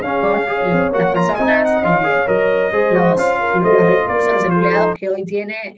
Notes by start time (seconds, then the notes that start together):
0.00 C#4 G#4 F5
0.46 G#4 C#5
0.72 C4
0.91 A#3 F#4 F#5
1.15 F4 A#5
1.34 C4 D#4 D#5 G#5
1.64 F#5
1.82 C#4 F4 F5
2.03 G#4 C#5
2.26 F#3 A#4 D#5
2.72 G#3 G#4 C5
2.94 F#4
3.16 C#4 F4 F5
3.40 A#4
3.60 A3 C5 D#5
4.06 A#3 A#4 D5
4.49 F3 A4 C5
4.73 D#4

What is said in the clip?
con las personas, eh, los, los recursos, los empleados que hoy tiene